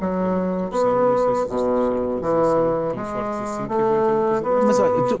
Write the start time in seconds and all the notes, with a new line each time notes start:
0.00 F#3
0.70 B3
1.48 B2
2.21 E3
2.95 G#3
3.67 A3
4.42 B3